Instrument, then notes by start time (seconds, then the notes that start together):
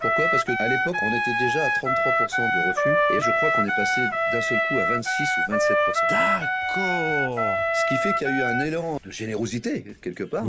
trumpet
0.00 E5
0.46 F#5
0.92 G#5
1.84 E5
2.31 F#5
2.76 D5
3.21 E5
3.67 F#5
4.11 E5
5.04 F#5
5.51 D5
5.94 E5
6.40 F#5
7.36 E5
8.23 F#5